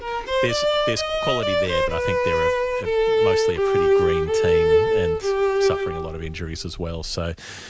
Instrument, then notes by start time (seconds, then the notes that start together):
violin
0.00 A#4
0.26 C5
0.48 D5
0.96 D#5
1.42 D5
1.68 C5
1.89 B4
2.84 A4
3.56 G4
4.26 A4
5.20 G4